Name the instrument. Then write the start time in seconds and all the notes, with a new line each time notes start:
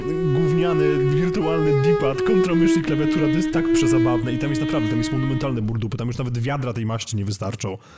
viola
0.00 F#4
1.41 G#4
2.14 F#4
2.50 E4
2.83 D#4
3.52 E4
4.23 D#4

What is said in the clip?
gówniany, wirtualny D-pad kontra mysz i klawiatura, to jest tak przezabawne i tam jest naprawdę, tam jest monumentalne burdupy, tam już nawet wiadra tej maści nie wystarczą,